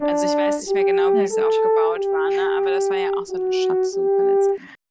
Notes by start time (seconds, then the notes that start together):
0.00 D4
0.66 G4
1.30 A4
1.95 G4
3.28 F#4
3.91 G4